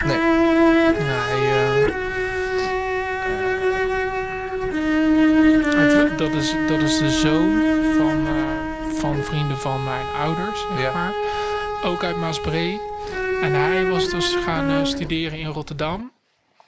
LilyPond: \new Staff \with { instrumentName = "cello" } { \time 4/4 \tempo 4 = 128 e'2 gis'2 | fis'1~ | fis'2 dis'2 | d'4 dis'2.~ |
dis'2.~ dis'8 gis'8~ | gis'1~ | gis'1 | fis'2 f'4 cis'4 | }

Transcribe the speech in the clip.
Nee. Nou, hij, eh, ehm, het, dat, is, dat is de zoon van, eh, van vrienden van mijn ouders, zeg Ja. maar. Ook uit Maasbree. En hij was dus gaan eh, studeren in Rotterdam.